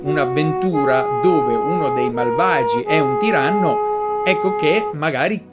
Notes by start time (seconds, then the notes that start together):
0.00 F#4
0.70 G#4
2.12 A#4
2.82 G#4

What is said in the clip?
un'avventura dove uno dei malvagi è un tiranno, ecco che magari